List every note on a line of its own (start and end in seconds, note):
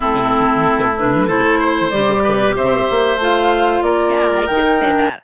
0.00 1.91 A3
0.00 0.93 C4
0.00 1.27 E4
0.00 0.97 A4
0.97 1.28 D4
0.97 1.28 B4
1.27 1.92 E4
1.27 1.59 A4
1.27 1.89 C5
1.59 2.22 C5
1.89 2.55 G3
1.89 3.19 G4
1.89 2.53 D5
2.23 2.55 B4
2.56 2.88 C4
2.56 3.83 C5
2.56 3.20 E5
2.90 3.16 A#3
3.16 3.80 A3
3.16 4.48 F4
3.22 3.83 F5
3.82 4.45 A#3
3.82 5.10 A#4
3.82 4.46 D5
4.47 5.10 D#3
4.47 4.79 D#4
4.47 5.10 G5
4.79 5.10 D4